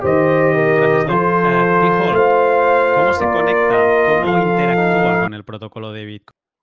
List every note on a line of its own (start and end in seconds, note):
0.00 1.08 D#3
0.00 1.05 G4
0.00 0.53 C5
0.00 1.08 D#5
0.53 1.06 A#4
1.07 2.10 F3
1.07 4.75 F4
1.07 2.14 A4
1.07 2.14 C5
2.10 3.15 A3
2.10 3.17 C5
2.10 3.19 F5
3.17 4.23 A#3
3.17 4.22 A#4
3.17 3.71 D5
3.71 4.24 D#5
4.23 5.28 F3
4.23 5.28 A4
4.23 5.28 F5
4.75 5.28 D#4